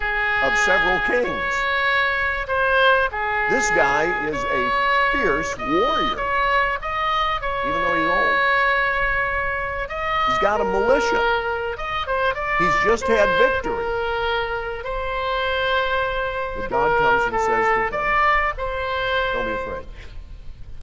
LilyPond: \new Staff \with { instrumentName = "oboe" } { \time 4/4 \tempo 4 = 97 gis'2 cis''2 | c''4 gis'2 cis''4~ | cis''4 dis''4 cis''4 dis''4 | cis''1 |
dis''4 ais'2 dis''8 c''8 | d''4 c''4 ais'2 | c''2. ais'4 | a'4 d''4 c''2 | }